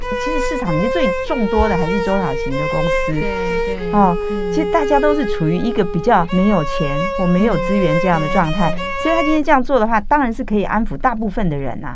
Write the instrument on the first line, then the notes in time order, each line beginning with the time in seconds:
violin
0.01 B4
0.64 C5
1.26 A#4
2.50 C5
3.14 A#4
3.78 G#4
6.28 C#5
7.50 C5
8.12 C#5
8.44 D#5
8.77 C#5